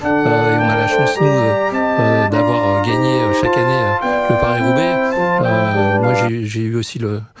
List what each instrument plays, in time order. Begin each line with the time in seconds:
0.00 trombone D4, tuba D4, horn A4, trumpet F#5
0.58 tuba A#3, horn A#4, trumpet G5
0.88 tuba A3, horn C5
1.15 tuba G3, trombone G4, horn D5, trumpet A#5
1.71 tuba C4, horn D#5, trumpet A5
2.29 tuba D4, trombone F4, horn D5, trumpet A#5
2.87 tuba D#4, trombone G4, horn C5
3.43 tuba F4, trombone F4, trumpet A5
4.01 tuba B3, horn D5, trumpet G5
4.58 tuba C4, trombone E4, horn C5
5.11 tuba F3, trombone F4, trumpet A5
5.43 trombone E4, trumpet G5
5.73 tuba G3, trombone D4, horn B4
6.02 trumpet F5